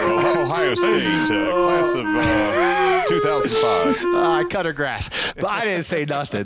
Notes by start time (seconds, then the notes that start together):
0.00 F4
0.52 F#4
0.74 F4
1.00 D#4
1.51 F4
2.00 D#4
2.51 F4
2.74 F#4
3.02 G#4
3.48 A4
3.99 F4